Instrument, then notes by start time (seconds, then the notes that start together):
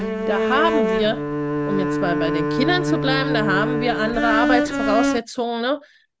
cello
0.00 A3
1.03 D3
4.15 D4
4.69 C#4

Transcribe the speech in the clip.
Da haben wir, um jetzt mal bei den Kindern zu bleiben, da haben wir andere Arbeitsvoraussetzungen, ne?